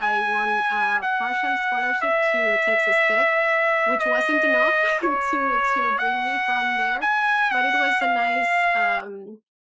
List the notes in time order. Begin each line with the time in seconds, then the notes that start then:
0.00 G#5
1.02 F#5
2.01 E5
3.99 D#5
5.01 C#5
5.98 F#5
7.00 G#5
7.51 F#5
8.00 F5